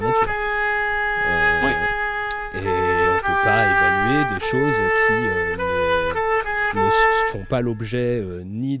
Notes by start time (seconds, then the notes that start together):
0.00 A4
0.26 G#4
2.65 A4
3.22 G4
4.40 A4
5.57 B4
6.14 A4
6.44 G#4
6.75 A4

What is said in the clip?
nature. Oui. Et on peut pas évaluer des choses qui ne, ne font pas l'objet ni